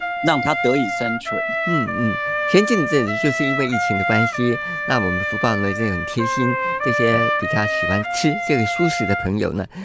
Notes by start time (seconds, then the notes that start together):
0.00 F5
1.25 E5
1.86 D5
3.06 E5
3.71 F5
4.32 D5
6.18 C5
6.79 D5
7.41 D#5
8.03 F5